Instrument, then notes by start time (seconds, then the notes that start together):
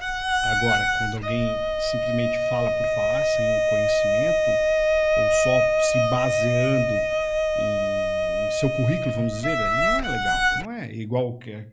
violin
0.00 F#5
1.22 D#5
9.42 E5
10.03 F#5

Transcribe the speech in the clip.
Agora, quando alguém simplesmente fala por falar, sem um conhecimento, ou só se baseando em, seu currículo, vamos dizer, aí não é legal. Não é igual que